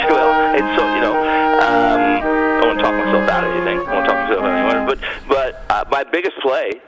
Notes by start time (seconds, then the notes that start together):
0.00 D#3 D#4 A#4 G5
0.54 G#3 C5 G#5
1.09 D#3 A#4 G5
1.65 A#2 D4 F5
1.92 G#4
2.18 D#3 D#4 G4 D#5
2.74 G#3 G#4 C5
3.04 G3
3.28 F3 F4 C#5
3.84 C#3 A#3 G4
4.35 G#3 C4 G#4 D#5